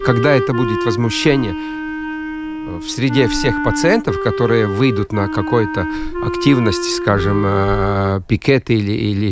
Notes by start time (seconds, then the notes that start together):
0.00 G4
0.50 F4
0.98 D#4
3.06 D4
4.04 G4
5.10 D#4
6.10 F4
7.11 G4